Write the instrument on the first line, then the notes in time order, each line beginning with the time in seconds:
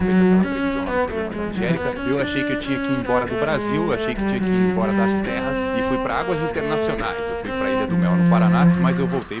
cello
0.00 F#3
0.43 C#4
0.87 B3
1.09 A3
1.33 G#3
1.56 F#3
1.67 E3
1.76 B3
1.96 C#4
2.19 D4
2.64 C#4
3.05 B3
3.28 A3
3.49 G#3
3.93 A3
4.16 G3
4.39 F#3
4.81 G3
5.27 C4
6.11 A#3
6.55 A3
7.01 A#3
7.47 C4
7.88 F3